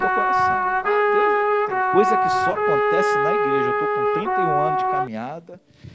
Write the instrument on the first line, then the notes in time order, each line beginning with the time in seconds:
trombone
0.00 F#4
0.85 G#4
1.69 F#4
2.54 G#4
4.24 F#4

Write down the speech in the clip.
teu coração. Ah, Deus, tem coisa que só acontece na igreja. Eu estou com 31 anos de caminhada